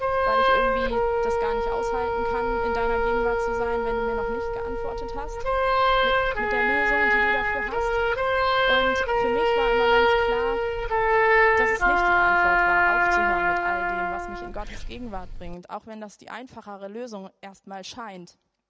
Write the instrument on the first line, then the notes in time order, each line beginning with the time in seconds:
oboe
0.00 C5
0.90 A#4
5.44 C5
6.35 G#4
7.71 A#4
8.16 C5
9.06 A#4
10.90 A4
11.79 F4